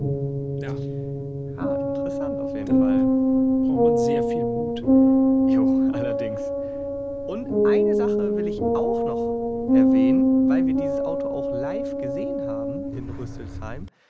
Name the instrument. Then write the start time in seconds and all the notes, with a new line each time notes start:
tuba
0.00 C#3
1.60 C#4
2.69 C4
3.75 A#3
4.86 C4
5.90 C#4
7.50 G#3
8.60 A#3
9.67 C4
10.74 C#4